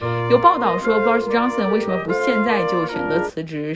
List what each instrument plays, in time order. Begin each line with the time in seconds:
0.00 tuba A#2, trombone F4, horn A#4, trumpet D5
0.40 tuba A#3
0.63 trumpet D#5
0.82 tuba A3, horn C5, trumpet F5
1.22 tuba A#3, horn A#4
1.28 trumpet D5
1.65 tuba A3, trombone G4
1.87 tuba G3, trumpet D#5
2.05 tuba A3, trombone F4, horn C5, trumpet F5
2.46 tuba A#3, horn A#4, trumpet D5
2.88 trombone D4, horn F4, trumpet A#4
3.12 tuba G#3